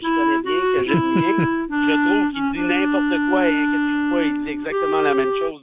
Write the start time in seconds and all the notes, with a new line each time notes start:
0.02 E4
0.43 F#4
0.85 E4
1.68 D4
2.32 C#4
2.54 D4
4.69 G4